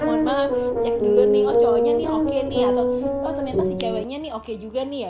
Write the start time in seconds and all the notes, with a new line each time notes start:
0.00 D#4
0.25 C#4
0.49 B3
0.74 A#3
0.99 G#3
1.51 A#3
2.04 D#4
2.23 C#4
2.53 B3
3.00 C#4
3.53 F#3